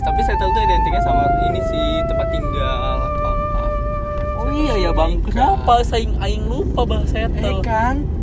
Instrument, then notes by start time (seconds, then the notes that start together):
flute
0.00 G5
0.31 A5
0.91 F5
1.52 E5
2.41 D5